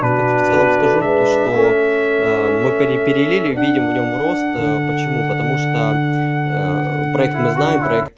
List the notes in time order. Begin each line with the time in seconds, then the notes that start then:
0.00 B2 D4 F#4 B4
0.53 B3
0.78 A3
1.01 G#3 B4 E5
1.52 A3 C#4 A4
3.54 D4 F#5
4.57 D3
7.33 E4
7.56 D4 F#4
7.81 C#4 E4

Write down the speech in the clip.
в, в целом скажу, что э, мы перелили, видим в нем рост. Э, почему? Потому что э, проект мы знаем, проект